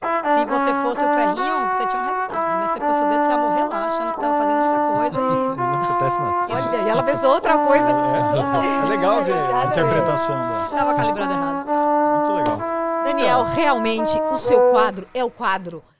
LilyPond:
\new Staff \with { instrumentName = "trombone" } { \time 4/4 \tempo 4 = 129 e'8 d'8 cis'4 d'4 fis'4~ | fis'4 e'4 d'2 | e'4 d'2 c'4 | f'2 e'2 |
d'2 cis'2 | fis'4 e'2 d'4 | cis'4 d'2 e'4~ | e'2 dis'4 b4 | }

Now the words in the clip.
Se você fosse o ferrinho, você tinha um resultado. Mas se fosse o dedo, você ia morrer lá, achando que estava fazendo muita coisa e. E não acontece nada. Olha, e ela pensou outra coisa. É, é legal ver a Adorei. interpretação da. Estava calibrado errado. Muito legal. Daniel, Então. realmente o seu quadro é o quadro